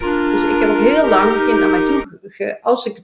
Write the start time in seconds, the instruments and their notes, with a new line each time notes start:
0.00 cello A#3, clarinet D4 F4, violin A#4
1.01 cello D#4, clarinet D#4 G4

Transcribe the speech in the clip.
Dus ik heb ook heel lang een kind naar mij toe, ge- als ik het